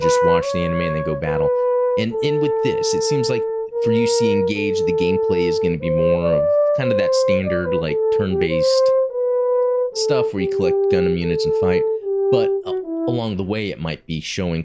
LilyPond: \new Staff \with { instrumentName = "horn" } { \time 4/4 \tempo 4 = 145 b'4 cis''2 b'4~ | b'4 a'2.~ | a'4 ais'2 a'4~ | a'2 c''4 d''4~ |
d''8 c''4. d''8 b'8 a'4 | g'8 c''4. b'2 | a'4 g'2 a'4~ | a'4 g'4. fis'8 e'4 | }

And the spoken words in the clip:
just watch the anime and then go battle. And and with this, it seems like for UC Engage, the gameplay is going to be more of kind of that standard like turn-based stuff where you collect Gundam units and fight. But uh, along the way, it might be showing